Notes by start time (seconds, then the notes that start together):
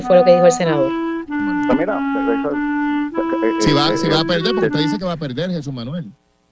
0.00 B3
0.61 E4
1.27 D4
1.86 C#4
2.49 D4
3.11 E4
4.37 F#4
4.66 D4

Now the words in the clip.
fue lo que dijo el senador. Pues mira, eso, eh, si va, si va a perder, porque usted dice que va a perder Jesús Manuel.